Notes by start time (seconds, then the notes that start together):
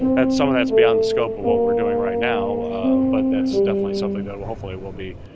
0.00 C4
0.69 A3
1.43 A#3
2.82 C4
3.52 G3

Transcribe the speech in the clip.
That some of that's beyond the scope of what we're doing right now, uh, but that's definitely something that will, hopefully will be